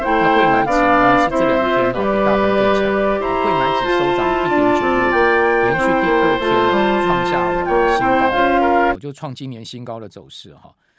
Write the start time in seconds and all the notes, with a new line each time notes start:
0.00 A3 E4 C5 G5
0.65 B3 D4 D5 F5
1.28 C4 E4 C5 E5
1.60 F4
1.93 G3 G4 B4 D5
3.19 E4 C5 A#5
3.83 F4 A5
4.18 E4
4.49 D4 D5
4.81 C4
5.11 A#3 G5
5.72 C4 C5
5.78 E4
6.04 A#3
6.39 A3 F4 A5
6.70 G3
7.02 F3
7.65 A#3 C#5 G5
7.96 C4 E4 C5
8.30 C#4 F4 F5
8.61 A#4